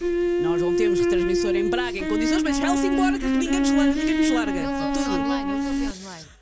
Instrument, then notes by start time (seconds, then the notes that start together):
viola
0.01 F4
2.00 D#4
2.45 C#4
3.21 C4
3.46 C#4
3.95 D#4
4.43 C#4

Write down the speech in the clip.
Nós não temos retransmissor em Braga em condições, mas Helsingborg ninguém nos, lar- ninguém nos larga. Eles ouvem Tudo. online, eles ouvem online.